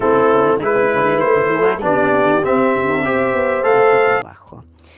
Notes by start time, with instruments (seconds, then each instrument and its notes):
0.00 tuba A3, trombone C4, horn E4, trumpet A4
0.60 tuba G#3, trombone E4, trumpet B4, horn B4
1.19 tuba A3, trumpet C5
1.51 horn A4
1.80 tuba B3, trombone D4, horn G4, trumpet D5
2.42 trombone C4, tuba C4, trumpet E5
3.03 trombone G4, horn C5
3.34 tuba B3
3.63 tuba A3, trombone A4, trumpet F5